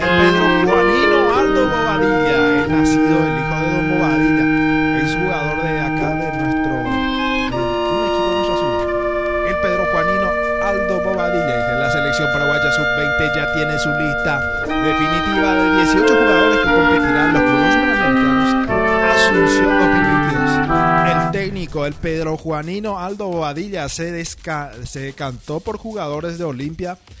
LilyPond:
<<
  \new Staff \with { instrumentName = "oboe" } { \time 4/4 \tempo 4 = 90 c''4 d''4 dis''4 f''4 | g''1~ | g''2~ g''8. gis''8 ais''8.~ | ais''4~ ais''16 d''2~ d''8.~ |
d''8. f''2.~ f''16~ | f''2 g''2 | f''2 g''4 dis''4 | d''8 c''8 b'4 a'4 g'4 | }
  \new Staff \with { instrumentName = "oboe" } { \time 4/4 gis'8 g'8 ais'2.~ | ais'1~ | ais'2~ ais'16 c''4 d''8.~ | d''1~ |
d''1~ | d''2 dis''4 ais'4 | c''4 ais'8 gis'8 g'2 | a'4. g'4 fis'8 e'4 | }
  \new Staff \with { instrumentName = "clarinet" } { \time 4/4 f'8 dis'8 f'4 dis'4. d'8 | dis'1~ | dis'2.~ dis'16 f'8.~ | f'2~ f'16 ais'4.~ ais'16~ |
ais'1~ | ais'2. dis'4~ | dis'4 d'2 c'4 | a4 d'4. c'8 b4 | }
  \new Staff \with { instrumentName = "tuba" } { \time 4/4 f4 ais8 gis8 g8 dis8 ais4 | dis1~ | dis4 dis'4~ dis'16 c'4 ais8.~ | ais1~ |
ais1~ | ais2 dis'2 | a4 ais4 b4 c'4 | fis4 g4 d4 e4 | }
>>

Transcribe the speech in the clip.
El Pedro Juanino Aldo Bobadilla. El nacido, el hijo de Don Bobadilla. Ex jugador de acá de nuestro... Un equipo de nuestra ciudad. Bueno. El Pedro Juanino Aldo Bobadilla. Dice, la selección paraguaya sub-20 ya tiene su lista definitiva de 18 jugadores que competirán los Juegos Sudamericanos Asunción 2022. El técnico, el Pedro Juanino Aldo Bobadilla, se, se decantó por jugadores de Olimpia,